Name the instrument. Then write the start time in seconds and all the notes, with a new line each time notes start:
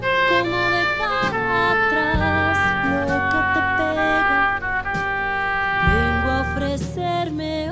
oboe
0.02 C5
0.43 D5
1.09 C5
1.31 A4
2.18 G4
3.08 F#4
3.95 G4
4.60 F#4
4.84 G4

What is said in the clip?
¿Cómo dejar atrás lo que te pega? vengo a ofrecerme